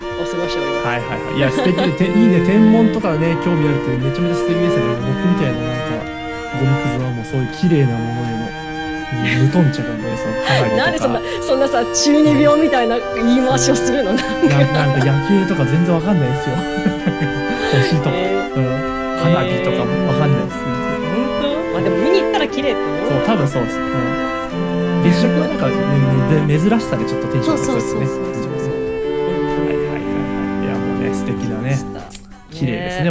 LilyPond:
<<
  \new Staff \with { instrumentName = "violin" } { \time 4/4 \tempo 4 = 60 d''4 c''2 ais'4 | d''4 dis''4 f''4 g''4~ | g''2 a''4 ais''4~ | ais''4 g''2. |
fis''4 g''4 f''8 e''4 d''8~ | d''8 e''8 d''8 c''4 d''4 e''8~ | e''8 d''2 c''4.~ | c''8 a'4. g'2 | }
  \new Staff \with { instrumentName = "violin" } { \time 4/4 ais'2 a'4 f'4 | ais'1~ | ais'2 c''4 d''4~ | d''2 c''4 ais'8 a'8~ |
a'4 g'2~ g'8 a'8~ | a'8 b'4 a'4 g'8 f'8 e'8~ | e'8 a'4 g'8 f'8 e'4.~ | e'4 d'2. | }
  \new Staff \with { instrumentName = "viola" } { \time 4/4 f'4 g'4 f'8 dis'8 d'4 | f'4 dis'4. d'8 dis'4~ | dis'2. f'4~ | f'4 g'16 dis16 f'8 dis'4 e'4 |
d'2~ d'8 c'4.~ | c'8 b4 e'4 d'4 c'8~ | c'4. b4 g4.~ | g4 fis4 b2 | }
  \new Staff \with { instrumentName = "cello" } { \time 4/4 ais4 dis4 f4 ais,4 | ais8 gis8 g8 dis8 ais4 dis4~ | dis4 dis'8 d'8 c'4 ais4~ | ais4 b4 c'4 cis'4 |
d'4 b4. c'4 fis8~ | fis8 gis4 a4 b4 c'8~ | c'8 f4 g4 c4.~ | c4 d4 g,2 | }
>>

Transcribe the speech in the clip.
を過ごしております。はいはいはい。いや、素敵で、て いいね。天文とかね、興味あるってめちゃめちゃ素敵ですね。もう僕みたいななんか、ゴミくずはもうそういう綺麗なものへの、うん無頓着なんでね、その花火とか。なんでそんなそんなさ中二病みたいな言い回しをするの、やなんか夜景とか全然わかんないんですよ。星とか、えうん、花火とかもわかんないです、全然。本当？まあでも見に行ったら綺麗って思うそう、多分そうです。うん。ね。月食はなんかめめめ珍しさでちょっとテンション上がりそうですよね。そうそうそううんうんはいはいはいはい。いやもうね素敵なね綺麗ですね。